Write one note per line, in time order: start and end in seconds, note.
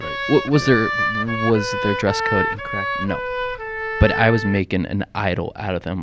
0.00 0.51 C#5
0.52 1.27 D5
1.27 1.52 C#5
1.53 2.05 B4
2.05 2.56 A4
2.57 3.07 C#5
3.07 3.58 B4
3.58 4.61 A4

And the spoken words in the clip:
Right. W- was Yeah. their was their dress code incorrect? No. But I was making an idol out of them.